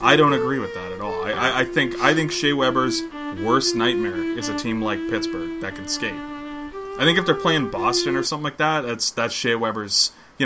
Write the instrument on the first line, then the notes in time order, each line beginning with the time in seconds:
viola
0.01 F4
0.26 A4
0.51 A#4
1.03 A4
1.30 G4
1.56 F4
2.58 E4
3.11 D4
3.36 E4
3.62 F4
4.13 E4
4.38 D4
4.64 E4
5.69 D4
6.72 G4
7.74 F4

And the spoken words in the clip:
I don't agree with that at all. I, I, I think I think Shea Weber's worst nightmare is a team like Pittsburgh that can skate. I think if they're playing Boston or something like that, that's that's Shea Weber's you